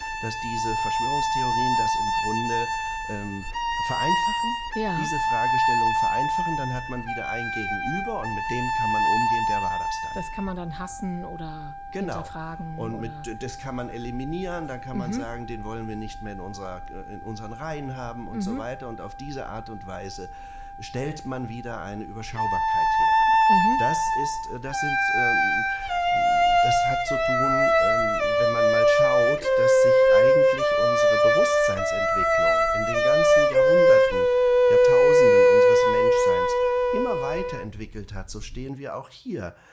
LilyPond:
\new Staff \with { instrumentName = "violin" } { \time 4/4 \tempo 4 = 51 a''2. ais''4 | a''2 g''4 a''4~ | a''4 g''2.~ | g''1~ |
g''2. a''4~ | a''4 g''4 f''4 e''4 | d''4 c''4 d''4 e''4 | d''8 c''8 b'2. | }